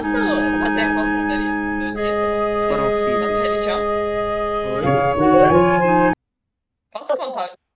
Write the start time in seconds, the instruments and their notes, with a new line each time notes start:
0.00 tuba G#3, clarinet D#4, saxophone C5, flute G#5
1.93 clarinet G#4, flute D#5
4.82 tuba C#3, saxophone C#5, flute F5
5.16 tuba D#3, clarinet F#4, flute F#5
5.49 tuba F3, clarinet F4, flute G#5
5.78 clarinet D#4, saxophone C5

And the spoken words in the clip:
posso filha, tá fazer a ligado? contadoria do dízimo? For um da filho. Nossa religião? Oi? Posso contar